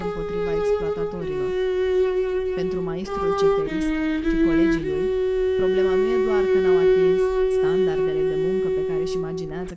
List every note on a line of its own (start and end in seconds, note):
0.00 1.20 G#4
1.20 3.01 F#4
3.05 3.66 G4
3.66 4.23 D#4
4.23 4.83 E4
4.83 9.68 F#4